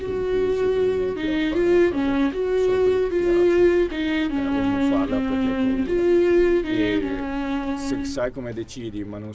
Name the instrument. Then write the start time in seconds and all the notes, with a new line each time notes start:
viola
0.00 F#4
1.16 D#4
1.54 F4
1.92 C#4
2.32 F#4
3.10 F4
3.91 D#4
4.29 C#4
5.08 C4
5.87 F4
6.63 D#4
7.01 C#4